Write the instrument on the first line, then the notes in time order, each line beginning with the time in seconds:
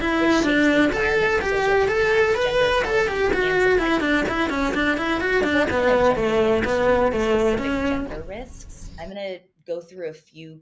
cello
0.00 E4
0.43 D4
0.92 A4
1.41 G4
1.88 A4
2.35 B4
2.84 A4
3.07 G4
3.33 F#4
3.78 E4
4.00 D4
4.28 E4
4.49 C#4
4.74 D4
4.97 E4
5.20 F#4
5.43 D4
5.70 B3
6.15 A3
6.64 B3
7.11 A3
7.58 C#4